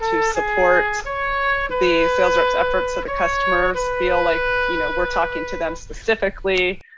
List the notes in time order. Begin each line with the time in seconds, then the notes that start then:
0.00 A4
0.34 G#4
1.05 C#5
1.70 B4
3.06 C#5
3.74 B4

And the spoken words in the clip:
to support the sales reps efforts so the customers feel like you know we're talking to them specifically